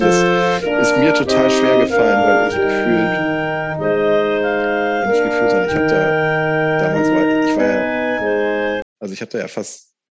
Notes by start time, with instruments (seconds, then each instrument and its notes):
0.00 tuba F3, horn F4, clarinet A4 C5
0.60 tuba A#3, horn D4, clarinet A#4
1.24 tuba C4, horn D#4, clarinet G4 D#5
1.87 tuba A#3, horn D4, clarinet A#4 F5
2.21 tuba G#3
2.51 tuba G3, horn D#4, clarinet G5
2.84 tuba F3
3.15 tuba D#3
3.78 tuba G#3, clarinet C5 D#5
4.41 clarinet F5
5.04 tuba A#3, horn D4, clarinet A#4
5.66 tuba D#3, horn D#4, clarinet G5
6.93 tuba D#4, clarinet A#5
7.56 tuba B3, clarinet B4 G#5
8.19 tuba G#3, clarinet C5